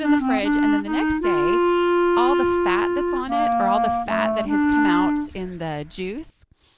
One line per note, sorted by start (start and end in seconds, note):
0.00 0.19 D4
0.19 0.40 C4
0.41 0.82 D4
0.83 1.20 D#4
1.20 3.24 F4
3.25 4.06 A#3
4.06 4.45 A3
4.45 5.27 D4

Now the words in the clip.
in the fridge, and then the next day, all the fat that's on it or all the fat that has come out in the juice